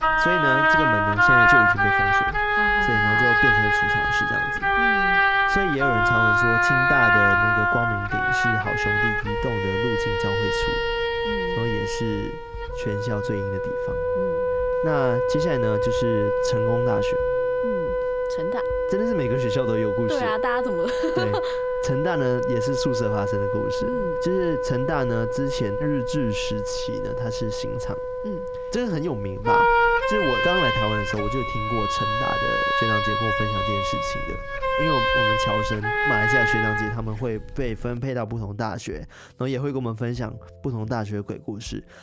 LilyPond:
\new Staff \with { instrumentName = "oboe" } { \time 4/4 \tempo 4 = 52 dis'4 f'8 g'8 gis'2 | g'4 f'2 fis'8 gis'8 | ais'2. b'4~ | b'1~ |
b'1~ | b'1~ | b'4. ais'8 c''4 cis''4~ | cis''2 c''4 gis'4 | }